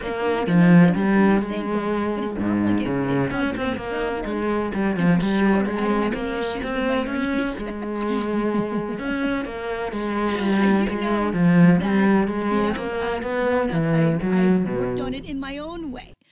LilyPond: \new Staff \with { instrumentName = "cello" } { \time 4/4 \tempo 4 = 127 ais4 f4 g4 gis4~ | gis4 gis,4 cis4 cis'8 c'8 | ais4 gis4 g8 f8 g4 | gis4 ais4 c'4 cis'4 |
gis2. cis'4 | ais4 gis4 g4 gis4 | f4 g4 gis4 ais4 | b4 e4 fis4 b,4 | }